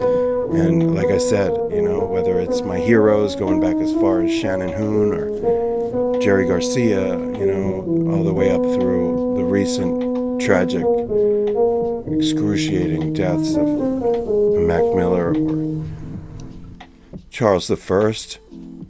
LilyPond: \new Staff \with { instrumentName = "tuba" } { \time 4/4 \tempo 4 = 122 b4 e4 b4 ais8 gis8 | ais4 b4 cis'4 dis'4 | e'4 cis'4 gis4 ais4 | b2. g8 fis8 |
e4 b2.~ | b2 ais8 gis4 ais8~ | ais8 dis2~ dis8 dis'8 d'8 | c'8 ais8 gis4 ais4 dis4 | }